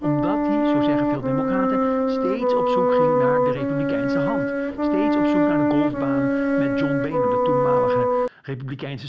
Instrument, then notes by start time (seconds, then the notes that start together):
bassoon
0.00 D4
1.21 C4
2.39 B3
3.54 C#4
4.76 D4
5.91 C#4
7.10 B3